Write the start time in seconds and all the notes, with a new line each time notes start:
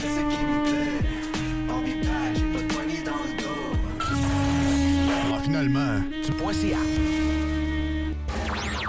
0.00 D4
1.03 D#4
4.08 C#4
6.10 D#4